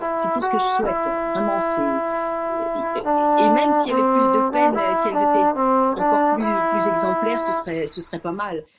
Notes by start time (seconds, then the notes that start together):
0.00 E4
0.41 F#4
0.85 E4
3.04 D4
3.89 C4
4.52 D4
4.74 E4
5.13 D4
5.54 C4
5.97 D4
6.40 E4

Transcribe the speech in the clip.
C'est tout ce que je souhaite. Vraiment, c'est et même s'il y avait plus de peine, si elles étaient encore plus, plus exemplaires, ce serait, ce serait pas mal.